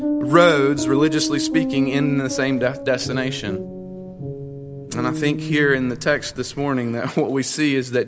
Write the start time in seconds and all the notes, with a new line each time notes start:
0.00 D4
0.77 D#4
1.51 C4
2.27 C#4
3.04 C#3
3.46 F#3
4.19 C#3
4.91 D#3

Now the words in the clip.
roads, religiously speaking, in the same de- destination. And I think here in the text this morning that what we see is that